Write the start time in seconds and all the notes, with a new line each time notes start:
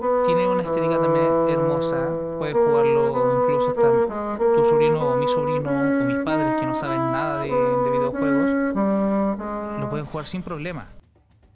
0.00 B3
0.63 E3
2.52 A#3
3.12 B3
3.75 A#3
4.08 G#3
4.38 A#3
4.97 B3
5.64 C#4
6.26 D#4
6.84 E4
7.48 B3
8.12 C#4
8.74 G3
9.37 G#3